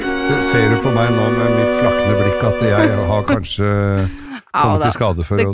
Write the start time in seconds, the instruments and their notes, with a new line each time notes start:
0.00 cello A#3, viola C#4, violin F#4 F#5
0.80 viola B3, cello B3, violin D5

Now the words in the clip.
Se, ser du på meg nå med mitt flakkende blikk at jeg har kanskje kommet til skade for Det å ta det?